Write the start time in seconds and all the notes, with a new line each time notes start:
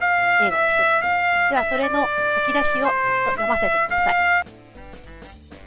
0.00 F5
0.51 E5
1.01 F5
1.55 E5
1.82 D5
2.84 C5
3.37 E5
3.90 F5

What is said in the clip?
映画の一つです。では、それの書き出しをちょっと読ませてください。